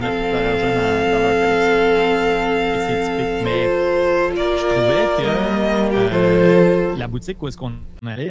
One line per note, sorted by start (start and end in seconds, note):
0.00 4.35 F3
0.00 3.49 C4
0.00 4.36 A4
0.00 3.44 F5
3.44 5.20 F4
3.44 4.31 C5
4.35 5.22 A#3
4.35 6.10 A#4
4.35 5.23 D5
5.20 6.09 G3
5.20 6.07 A#3
5.20 5.89 D#5
5.89 6.11 G4
6.10 6.97 F3
6.10 6.99 F4
6.10 6.97 A4
6.10 6.98 C5